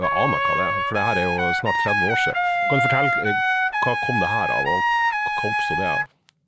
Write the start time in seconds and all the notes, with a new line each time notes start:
0.01 C#5
0.94 G#5
1.38 F#5
1.65 A#5
1.87 G#5
2.09 F#5
2.34 F5
3.24 F#5
3.72 G#5
4.65 A#5
5.12 G#5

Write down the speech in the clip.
aner hva det er. For det her er jo snart 30 år siden. Kan du fortelle hva kom det her av, og hva oppsto det av?